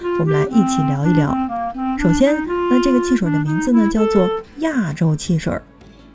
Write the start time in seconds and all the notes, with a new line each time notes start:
0.00 F4
0.25 G4
0.48 C4
1.01 D4
1.25 C4
1.48 A#3
1.73 C4
1.97 D4
2.22 D#4
2.46 F4
3.21 D4
3.44 D#4
3.70 E4
3.94 A4